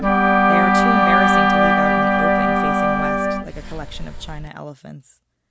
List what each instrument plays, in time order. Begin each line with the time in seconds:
0.00 bassoon G3, clarinet B3, oboe G4, flute D5